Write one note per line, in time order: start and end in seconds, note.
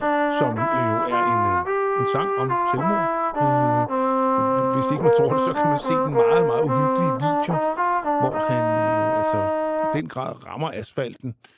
0.00 0.56 D4
0.57 1.11 E4
1.11 1.65 F4
1.65 2.48 G4
2.49 2.77 F4
2.79 3.34 E4
3.34 3.88 D4
3.88 4.99 C4
5.01 5.28 A#3
5.28 5.54 C4
5.54 5.82 D4
5.83 6.10 C4
6.13 6.66 A#3
6.66 7.19 C4
7.19 7.47 D4
7.52 7.76 D#4
7.76 8.03 F4
8.03 8.31 D4
8.32 9.99 D#4